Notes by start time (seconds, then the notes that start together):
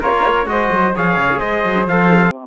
0.00 A#3 F4 A#4 C#5
0.46 G#3 F#4 C5 D#5
0.71 F#3
0.95 F3 G#4 C#5 F5
1.16 C#3
1.39 G#3 C5 D#5
1.64 F#3
1.87 F3 A4 F5